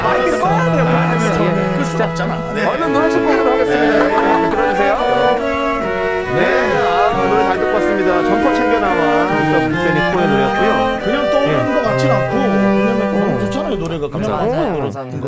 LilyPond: <<
  \new Staff \with { instrumentName = "flute" } { \time 4/4 \tempo 4 = 139 dis''4 e''2.~ | e''2~ e''8 gis''4 e''8~ | e''8 fis''8 e''8 a''4 g''4 fis''8~ | fis''8 e''2 dis''4 f''8~ |
f''8 fis''4 dis''8 d''8 dis''8 f''4~ | f''4. g''4 gis''4 g''8~ | g''4. d''4 dis''4.~ | dis''8 d''2.~ d''8 | }
  \new Staff \with { instrumentName = "violin" } { \time 4/4 b'1~ | b'2~ b'8 a'4.~ | a'2~ a'8 b'8 cis''8 d''8~ | d''8 cis''4 ais'4 b'4.~ |
b'8 ais'4 fis'8 f'8 fis'4 b'8~ | b'8 ais'2 c''8 d''8 dis''8~ | dis''4. d''4. b'8 c''8~ | c''8 b'2.~ b'8 | }
  \new Staff \with { instrumentName = "cello" } { \time 4/4 fis'4 gis'2.~ | gis'2~ gis'8 e'4.~ | e'8 d'4 e'4 d'8 cis'8 b8~ | b8 cis'4 fis'2 gis'8~ |
gis'8 cis'4 dis'2~ dis'8~ | dis'8 d'4 dis'4 f'4 ais8~ | ais8 c'4 g'2~ g'8~ | g'1 | }
  \new Staff \with { instrumentName = "double bass" } { \time 4/4 b4 e2.~ | e2~ e8 cis'4.~ | cis'8 d'4 cis'4 b4 ais8~ | ais4. fis4 b4 gis8~ |
gis8 fis4 b4. ais8 gis8~ | gis8 ais4 dis4 f4 g8~ | g8 a4 b4 c'4 c8~ | c8 g2.~ g8 | }
>>